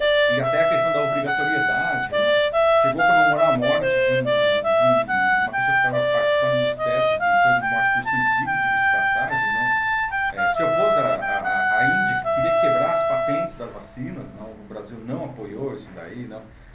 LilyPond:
\new Staff \with { instrumentName = "clarinet" } { \time 4/4 \tempo 4 = 142 d''4 e''2 fis''4~ | fis''4 d''4 e''4 f''4 | e''8 d''8 c''4 d''4 e''4 | fis''4 g''4 d''2 |
dis''4 f''4 g''4 a''4 | g''2 a''2 | g''8 f''8 e''4. g''8 fis''4~ | fis''4 e''2. | }